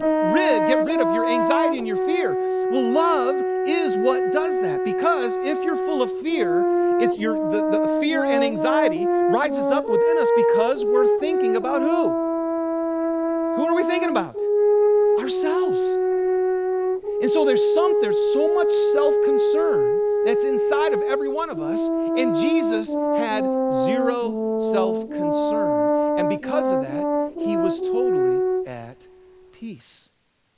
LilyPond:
\new Staff \with { instrumentName = "horn" } { \time 4/4 \tempo 4 = 67 dis'4 e'4 fis'2~ | fis'2. f'4 | dis'4 cis'8 dis'8 f'8 cis'8 ais'4 | gis'8 fis'8 e'2. |
gis'4 fis'2 gis'4~ | gis'1 | e'4. d'8 c'4 a4 | d'4. c'8 d'8 e'8 fis'4 | }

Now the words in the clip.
rid, get rid of your anxiety and your fear. Well, love is what does that. Because if you're full of fear, it's your the, the fear and anxiety rises up within us because we're thinking about who? Who are we thinking about? Ourselves. And so there's some, there's so much self-concern that's inside of every one of us. And Jesus had zero self concern. And because of that, he was totally at peace.